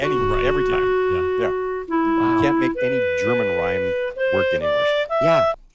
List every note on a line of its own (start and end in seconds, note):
0.01 1.86 F#4
1.88 2.74 E4
2.74 4.13 B4
4.16 4.60 C5
4.60 5.06 D5
5.09 5.54 E5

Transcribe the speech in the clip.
any, Right, every time. yeah. Yeah. You, you Wow. can't make any German rhyme work in English. yeah.